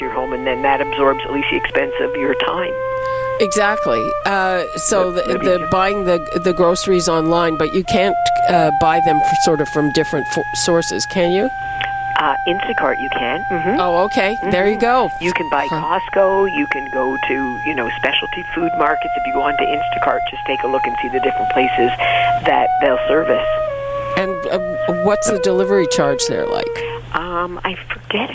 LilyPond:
\new Staff \with { instrumentName = "flute" } { \time 4/4 \tempo 4 = 71 a'2 b'4 c''4 | d''4 dis''2.~ | dis''4~ dis''16 f''4 g''4 gis''8.~ | gis''4~ gis''16 g''2~ g''8.~ |
g''2 ais''4 gis''4~ | gis''2 f''2 | gis''4 fis''4 f''8 fis''8 dis''4 | cis''4 dis''4 b'4 ais'4 | }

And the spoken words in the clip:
your home, and then that absorbs at least the expense of your time. Exactly. Uh, so the, the buying the the groceries online, but you can't uh, buy them sort of from different sources, can you? Uh, Instacart, you can. Mm-hmm. Oh, okay. There you go. You can buy Costco. You can go to you know specialty food markets. If you go onto Instacart, just take a look and see the different places that they'll service. And uh, what's the delivery charge there like? Um, I forget